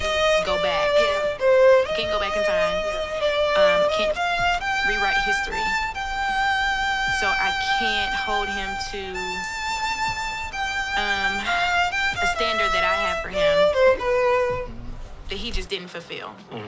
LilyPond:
\new Staff \with { instrumentName = "violin" } { \time 4/4 \tempo 4 = 131 dis''4 d''2 c''4 | dis''2. d''4~ | d''8 dis''8 f''4 g''2 | a''4 g''2.~ |
g''1 | a''2. g''4~ | g''4 f''4 g''8 f''8 e''4~ | e''4 d''4 c''8 b'4. | }